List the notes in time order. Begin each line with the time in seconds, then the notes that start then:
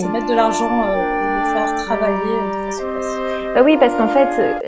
0.00 D4 F4 D5 A5
0.92 A#3 D4 G5
1.38 A3
1.85 G3 G4 A#5
2.77 C4 C5 D#5
3.66 D4 F4 A#4 F5
4.17 G#4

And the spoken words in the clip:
c'est mettre de l'argent et le faire travailler de façon passive. Bah oui, parce qu'en fait,